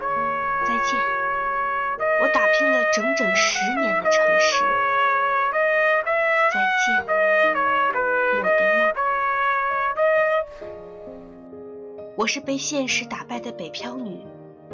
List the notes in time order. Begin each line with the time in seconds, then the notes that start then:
0.00 C#5
1.99 D#5
2.99 E5
3.54 F#5
3.76 E5
4.03 D#5
4.51 C#5
5.52 D#5
6.05 E5
6.51 F#5
7.07 D#5
7.54 C#5
7.94 B4
8.43 D#5
8.95 C#5
9.96 D#5